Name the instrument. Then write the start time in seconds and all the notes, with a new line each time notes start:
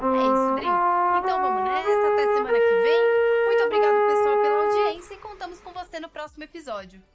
trombone
0.00 C4
0.62 F4
1.23 F#4
1.84 G#4
2.48 A#4
3.71 G#4